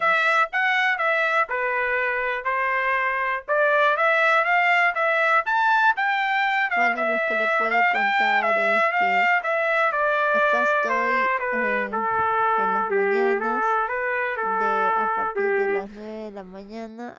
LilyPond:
\new Staff \with { instrumentName = "trumpet" } { \time 4/4 \tempo 4 = 121 e''4 fis''4 e''4 b'4~ | b'4 c''2 d''4 | e''4 f''4 e''4 a''4 | g''4. f''8 e''4. f''8 |
g''4 e''4 f''4 e''4 | d''2 c''4 b'4 | a'2 g'4 a'4 | b'4 a'2 g'4 | }